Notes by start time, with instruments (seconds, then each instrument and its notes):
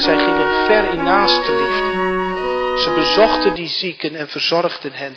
0.00 bassoon D4, clarinet F#4, oboe A#4, flute F#5
0.49 bassoon D#4
0.95 bassoon C#4, clarinet F4, oboe C#5, flute G#5
1.20 bassoon B3
1.41 bassoon A#3, clarinet F#4, flute A#5
1.69 bassoon G#3
1.92 bassoon F#3
2.35 bassoon B3, oboe D#5
2.83 clarinet F4, flute G#5
3.08 clarinet D#4